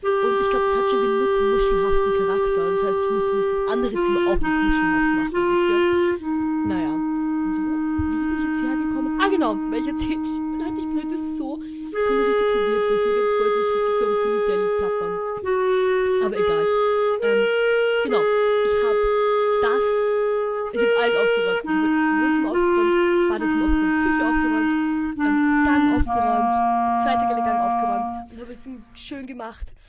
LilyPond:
\new Staff \with { instrumentName = "clarinet" } { \time 4/4 \tempo 4 = 68 g'1~ | g'8 f'8 dis'4 f'4 dis'4~ | dis'1~ | dis'4. gis'2~ gis'8~ |
gis'4. fis'4 gis'4 ais'8~ | ais'8 gis'2. ais'8~ | ais'8 dis'4 f'4 dis'4.~ | dis'8 d'4 ais2~ ais8 | }